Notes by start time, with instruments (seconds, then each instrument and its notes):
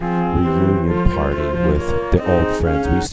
0.00 cello F3, clarinet C4, horn F4, flute G#4
0.42 cello E3, horn G4, flute C5
0.87 cello F3, clarinet F4, horn A4
1.12 cello G3, horn A#4
1.31 cello A3, horn C5
1.53 cello F3
1.75 cello A#3, horn A#4, flute C#5
2.16 cello C4, clarinet D#4, horn G#4, flute D#5
2.62 cello C#4, clarinet C#4, flute F5
2.82 clarinet D#4, flute F#5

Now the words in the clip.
reunion party with the old friends. We used